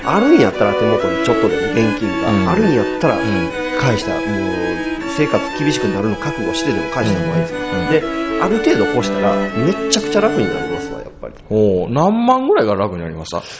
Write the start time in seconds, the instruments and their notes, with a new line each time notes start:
0.00 cello A#3, viola C#4, violin C#5 F#5
0.50 cello B3, viola F#4, violin B4 D5
0.99 cello C#4, viola E4, violin E5
1.26 violin A4
1.48 viola D4, cello D4, violin F#5
1.74 violin B4 G#5
2.00 cello C#4, viola E4, violin C#5 A5
2.47 cello D#4, viola F#4, violin B4
3.00 cello C#4, viola E4, violin G#5
3.50 cello B3, viola D#4, violin F#5
4.01 cello E4, viola E4, violin G#5
4.51 cello D#4
5.00 cello C#4, violin C#5 A5
5.51 cello D#4, viola F#4, violin B4
5.98 viola E4, cello E4, violin G#5
7.02 cello E3
7.49 cello B3, viola D4, violin F#5
8.00 cello C#4, viola E4, violin E5
8.28 violin A4
8.50 viola D4, cello D4, violin F#5
8.99 cello G3, violin B4 E5
9.50 cello A3, viola C#4, violin A4
9.99 cello D3, viola D4, violin F#5
10.49 viola C#4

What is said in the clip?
あるんやったら手元にちょっとでも現金が、うん。あるんやったらうん。返した、もう生活厳しくなるの覚悟してでも返した方がいいですね。で、ある程度こうしたらめっちゃくちゃ楽になりますわ、やっぱり。おー何万ぐらいが楽になりました？